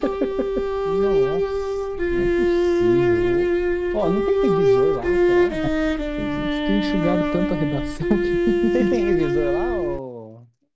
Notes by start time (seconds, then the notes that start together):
0.01 G4
1.98 F4
4.00 G4
5.03 F4
5.50 D#4
5.97 D4
8.00 F4